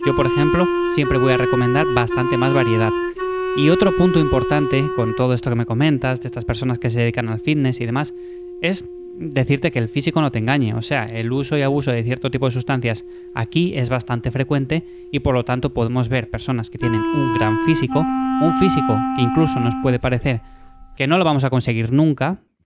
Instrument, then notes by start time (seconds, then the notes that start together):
clarinet
0.00 F4
1.00 F#4
2.07 F4
3.15 F#4
5.24 F4
16.79 E4
17.87 C4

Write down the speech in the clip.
Yo, por ejemplo, siempre voy a recomendar bastante más variedad. Y otro punto importante con todo esto que me comentas, de estas personas que se dedican al fitness y demás, es decirte que el físico no te engañe. O sea, el uso y abuso de cierto tipo de sustancias aquí es bastante frecuente y por lo tanto podemos ver personas que tienen un gran físico, un físico que incluso nos puede parecer que no lo vamos a conseguir nunca,